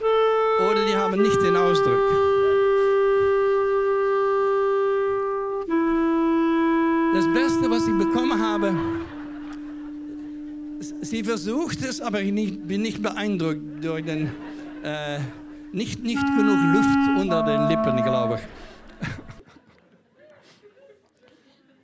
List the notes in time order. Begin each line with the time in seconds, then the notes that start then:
0.00 A4
1.15 G4
5.67 E4
9.05 D4
16.12 C#4
17.26 A3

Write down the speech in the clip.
oder die haben nicht den Ausdruck. Das Beste, was ich bekommen habe, sie versucht es, aber ich bin nicht beeindruckt durch den, äh, nicht, nicht genug Luft unter den Lippen, glaube ich.